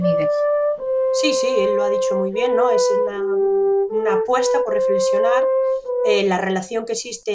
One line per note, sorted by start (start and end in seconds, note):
0.00 0.78 D5
0.78 2.33 C5
2.33 3.11 B4
3.13 3.89 G4
3.89 4.28 A4
4.29 4.66 B4
4.66 5.83 C5
5.84 6.23 B4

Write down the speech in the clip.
Miguel. Sí, sí, él lo ha dicho muy bien, ¿no? Es una, una apuesta por reflexionar eh, la relación que existe